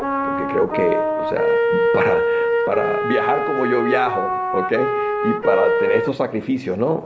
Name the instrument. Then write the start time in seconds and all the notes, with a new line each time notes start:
trombone
0.00 C#4
0.70 D#4
1.35 A#4
2.71 G#4
4.05 F#4
4.73 G#4
5.42 A#4